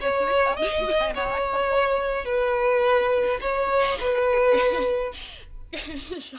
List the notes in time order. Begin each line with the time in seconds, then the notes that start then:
0.00 C#5
0.56 D#5
1.15 C#5
2.25 B4
3.40 C#5
3.99 B4